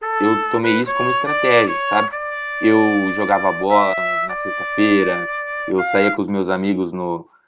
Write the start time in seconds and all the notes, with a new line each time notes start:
0.01 A4
0.62 B4
0.86 C#5
1.25 D5
1.67 C#5
2.11 D5
3.69 E5
4.28 D5
5.77 F5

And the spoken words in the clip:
eu tomei isso como estratégia, sabe? Eu jogava bola na sexta-feira, eu saía com os meus amigos no,